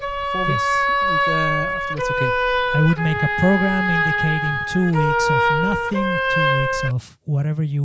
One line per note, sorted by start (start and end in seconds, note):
0.00 1.97 C#5
1.97 2.96 B4
2.96 4.93 G#4
4.93 5.92 A#4
5.93 6.91 C5